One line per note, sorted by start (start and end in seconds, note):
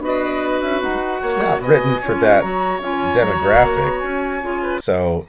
0.00 0.60 B3
0.00 2.01 F#4
0.00 1.21 B4
0.00 0.61 D#5
0.61 0.81 C#4
0.61 0.81 E5
0.81 1.21 D#4
0.81 1.62 F#5
1.21 1.59 A#3
1.21 1.61 C#5
1.59 1.99 B3
1.59 2.01 D#5
1.59 2.40 G#5
2.01 2.42 C#4
2.01 2.41 F4
2.01 4.61 C#5
2.40 2.79 F#3
2.40 2.81 F#4
2.40 2.80 A#5
2.79 3.19 C#4
2.79 3.22 F4
2.79 3.20 G#5
3.20 3.40 F#3
3.20 4.41 F#4
3.20 3.98 A#5
3.40 3.60 G#3
3.63 3.82 A#3
3.82 4.02 B3
3.98 4.42 C#4
3.98 4.78 G#5
4.41 4.81 C#3
4.41 4.81 F4
4.62 4.81 B4